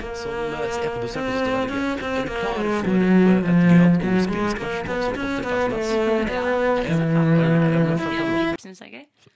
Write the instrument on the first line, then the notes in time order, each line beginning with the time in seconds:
cello
0.00 A#3
1.14 C4
1.69 C#4
2.01 C4
2.27 A#3
2.55 G#3
2.85 F#3
3.42 F3
4.02 F#3
4.28 G#3
4.56 A#3
4.86 B3
5.15 C#4
5.43 B3
5.70 A3
6.28 B3
6.88 E3
7.98 E4